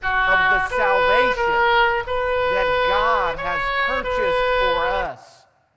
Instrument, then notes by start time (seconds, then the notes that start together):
oboe
0.02 F#4
0.70 B4
1.36 A#4
2.07 B4
3.37 C#5
4.03 B4